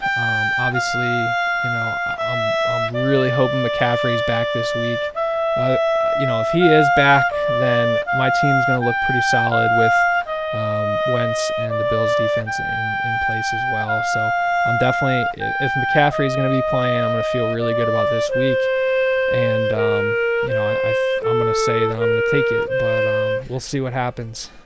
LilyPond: \new Staff \with { instrumentName = "clarinet" } { \time 4/4 \tempo 4 = 82 g''4 f''2 e''4 | d''2. e''4~ | e''4 f''4 d''4 f''4 | g''4 f''4 dis''2 |
d''4 g''2 f''4~ | f''4 g''4 dis''2 | d''4 c''2 ais'4 | c''4 a'4 ais'4 c''4 | }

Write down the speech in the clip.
um, obviously, you know, I'm I'm really hoping McCaffrey's back this week. Uh, you know, if he is back, then my team's going to look pretty solid with um, Wentz and the Bills defense in, in place as well. So I'm definitely, if McCaffrey is going to be playing, I'm going to feel really good about this week. And, um, you know, I, I, am going to say that I'm going to take it, but um, we'll see what happens.